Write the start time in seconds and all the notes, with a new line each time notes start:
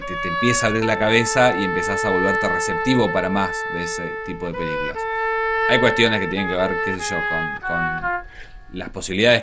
0.00 C#5
0.80 A4
4.52 B4
4.94 A4
6.35 G#4
6.56 A4
6.98 G#4
7.62 F#4
8.01 F4